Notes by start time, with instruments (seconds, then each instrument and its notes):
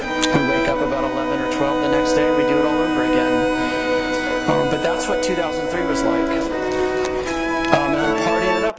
0.00 bassoon B3, cello D#4, violin B4 G5
0.37 cello E4
0.73 cello D#4, violin F#5
5.73 bassoon C#4, cello E4
6.49 bassoon D#4, cello F#4
7.23 bassoon E4, cello E4, violin G#5
7.96 bassoon A3, violin C#5 F#5
8.14 violin A5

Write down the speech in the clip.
we wake up about 11 or 12 the next day, and we do it all over again. Um, but that's what 2003 was like. Um, and I'm partying it up.